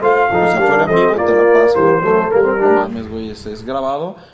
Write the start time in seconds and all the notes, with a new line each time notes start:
0.00 A3 F4 C5 F5
0.30 F3 D#4 A4
0.57 G3 D4 A#4
0.86 A3 C4 C5 D#5
1.15 A#3 F4 D5
1.75 E3 G4 C5
2.01 F#3 A3 A4
2.31 G3 A#3 A#4
2.42 C4
2.57 D4 G4